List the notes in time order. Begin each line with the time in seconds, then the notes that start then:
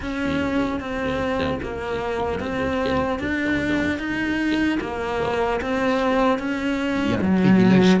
0.01 C#4
0.80 C4
1.62 A#3
2.39 C4
3.19 D4
3.99 D#4
4.80 A#3
5.61 C4
6.38 C#4
7.21 F#3